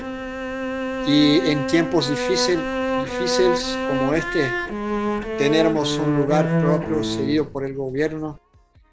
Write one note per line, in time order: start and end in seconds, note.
0.00 1.98 C4
1.98 2.52 B3
2.53 3.07 C4
3.07 3.61 B3
3.61 4.14 C4
4.15 4.69 F4
4.69 5.22 G#3
5.23 5.76 A3
5.77 6.28 D3
6.28 6.81 E3
6.84 7.38 A2